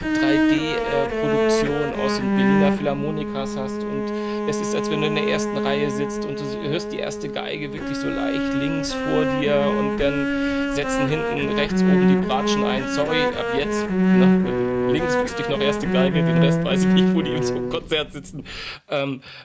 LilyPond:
\new Staff \with { instrumentName = "cello" } { \time 4/4 \tempo 4 = 108 dis'4 ais4 a4 ais8 gis8 | g4 gis2.~ | gis1~ | gis2 cis'2 |
c'4 gis4 cis'4. c'8 | ais8 gis8 fis4 gis4 cis'8 b8 | ais8 gis8 fis4 b,4 b8 ais8 | gis8 fis8 e4 fis4 b,4 | }